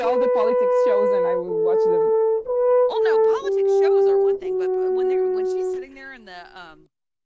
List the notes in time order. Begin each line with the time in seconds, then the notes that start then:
0.00 B4
1.47 A4
2.45 B4
2.92 A4
3.42 G4
4.41 F#4